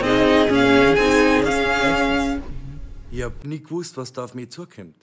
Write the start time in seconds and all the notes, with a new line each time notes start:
0.00 C4 D#4 G#4 D#5
0.48 C#4 F5
0.95 C4 D#4 G#5
1.43 C#4 F5